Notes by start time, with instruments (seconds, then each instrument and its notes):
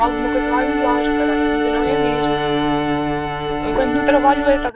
0.00 cello D4, viola D4, violin A4 F#5
1.86 cello D3
3.78 cello D4